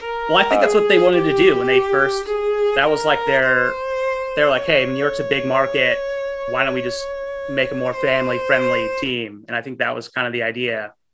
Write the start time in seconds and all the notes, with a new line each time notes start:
0.00 A#4
0.60 G#4
1.12 G4
2.26 G#4
2.85 A#4
3.42 C5
4.54 C#5
7.92 C5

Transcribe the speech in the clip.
Well, I think that's Uh, what they wanted to do when they first. That was like their. They're like, "Hey, New York's a big market. Why don't we just make a more family friendly team?" And I think that was kind of the idea